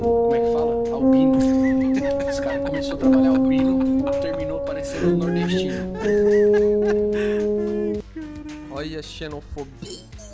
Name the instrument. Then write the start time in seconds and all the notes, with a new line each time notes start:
tuba
0.00 A#3
1.00 C4
1.97 C#4
3.01 C4
4.00 C#4
5.01 F3
5.50 F#3
6.01 G#3